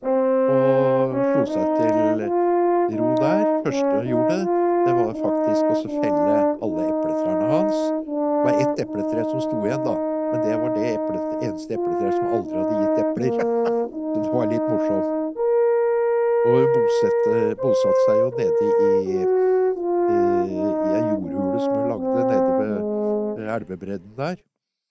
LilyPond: \new Staff \with { instrumentName = "horn" } { \time 4/4 \tempo 4 = 82 c'4. cis'8 dis'4 f'4 | dis'4 cis'8 dis'8 f'4 dis'4 | d'4 dis'2 d'4 | dis'1 |
f'4 dis'4 ais4 dis'4~ | dis'4 ais'2. | c''4 ais'4 fis'4 f'4 | dis'4 cis'4 c'4 gis4 | }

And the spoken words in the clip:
og slo seg til ro der. Første hun gjorde, det var faktisk å felle alle epletrærne hans. Det var ett epletre som sto igjen, da, men det var det epletre, eneste epletreet som aldri hadde gitt epler. Så det var litt morsomt. Og hun bosatte, seg jo nede i, eh, i ei jordhule som hun lagde nede ved elvebredden der.